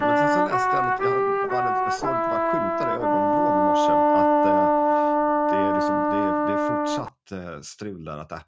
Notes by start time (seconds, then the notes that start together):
0.00 D4
0.51 F#4
0.99 G4
1.49 F#4
2.04 E4
3.00 D4